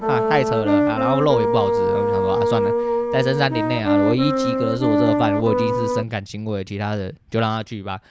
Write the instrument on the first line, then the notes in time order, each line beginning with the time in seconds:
bassoon
0.00 A3
0.64 D4
0.94 C4
1.27 A#3
3.49 D#4
3.84 D4
4.17 C4
4.79 D4
5.43 B3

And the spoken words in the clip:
啊，太扯了啊！然后肉也不好吃，然后就想说啊，算了，在深山林内啊，唯一及格的是我这个饭，我已经是深感欣慰，其他的就让他去吧。